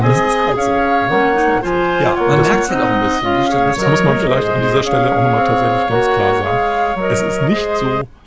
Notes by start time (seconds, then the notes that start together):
0.00 C4 G#4 D#5 G#5
0.56 C#4 C#5 F5
1.08 A#3 C#4 F#5
1.33 D#4
1.61 F3 F4 C5 G#5
2.14 A#3 C#5 F#5
2.67 C4 D#4 D#5
3.21 C#4 F4 F5
3.48 G#4 C#5
3.77 F#3 A#4 D#5
4.29 G#3 G#4 C5
4.81 C#4 C#5 F5
5.34 C4
5.89 A#3 F#4 F#5
6.41 G#3 G#4 F5
6.95 F#3 A#4 D#5
7.50 G#3 G#4 C5